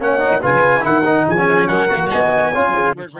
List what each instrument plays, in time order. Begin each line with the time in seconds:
0.00 tuba A#3, trombone C#4, horn C#5, trumpet F#5
0.19 trombone D#4
0.41 tuba C#3, trombone F4, horn B4, trumpet G#5
0.80 tuba D#3, trombone E4, horn A#4, trumpet F#5
1.05 trombone D#4
1.27 tuba F3, horn G#4, trumpet G#5
1.36 trombone C#4
1.67 tuba F#3, horn A#4, trumpet F#5
1.88 tuba A#3, trombone F#4
2.10 tuba B3, horn D#5, trumpet G#5
2.51 tuba C#4, trombone F4, horn C#5
2.74 horn G#4